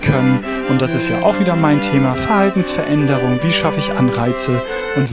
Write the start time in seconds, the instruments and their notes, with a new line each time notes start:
0.00 cello G3, viola D4, violin B4 G5
0.17 violin F5
0.42 viola C4, cello C4, violin G4 E5
0.62 viola D4, violin F5
0.82 cello E3, viola E4, violin C5 G5
1.03 cello F3
1.24 cello G3, viola D4, violin F5
1.47 viola C4
1.69 viola D4, violin B4
2.09 cello C4, viola C4, violin G4 E5
2.53 viola D4, violin F#4 D5
2.96 cello B3, violin G4
3.37 cello G3, viola G4, violin B4
4.23 cello C4, violin C5 E5
4.64 cello B3, viola A4, violin F#5
4.90 cello A3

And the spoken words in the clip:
können. Und das ist ja auch wieder mein Thema, Verhaltensveränderung, wie schaffe ich Anreize und